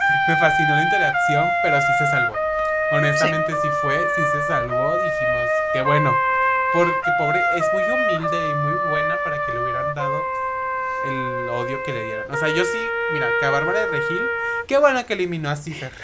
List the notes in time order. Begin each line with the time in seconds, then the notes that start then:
0.00 G5
1.13 F5
2.33 D#5
3.51 D5
4.68 D#5
5.84 C5
7.03 F5
7.59 D#5
8.22 D5
9.98 C5
12.32 A#4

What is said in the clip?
Me fascinó la interacción, pero sí se salvó. Honestamente sí, sí fue, sí se salvó. Dijimos, que bueno, porque pobre, es muy humilde y muy buena para que le hubieran dado el odio que le dieron. O sea, yo sí, mira, que a Bárbara de Regil, qué bueno que eliminó a Cipher.